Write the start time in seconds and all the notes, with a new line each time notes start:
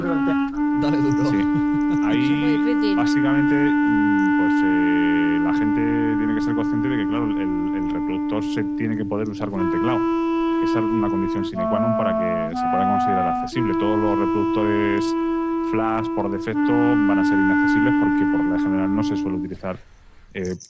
0.00 C#4
0.51 D4
9.54 E4
11.52 A3
12.50 B3
13.51 E4
16.50 D4